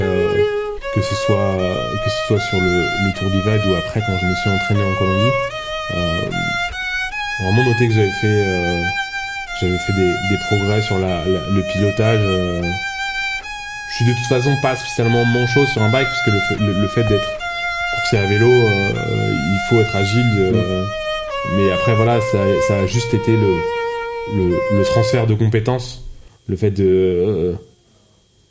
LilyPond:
\new Staff \with { instrumentName = "violin" } { \time 4/4 \tempo 4 = 76 gis'4 cis''4 dis''4 f''4 | dis''4 f''4 cis''4 dis''4 | f''8 fis''8 gis''4 g''2 | f''2 dis''2 |
g''4 gis''2 g''4 | f''4 dis''4 f''4 g''4 | f''2 dis''4 cis''4 | c''4 ais'2 c''4 | }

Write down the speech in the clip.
euh, que ce soit que ce soit sur le, le Tour Divide ou après quand je me suis entraîné en Colombie vraiment noté que j'avais fait j'avais fait des, des progrès sur le pilotage. Je suis de toute façon pas spécialement manchot sur un bike puisque le, fait- le, le fait d'être coursier à vélo euh, il faut être agile euh, mais après voilà ça, ça a juste été le, le, le transfert de compétences le fait de euh,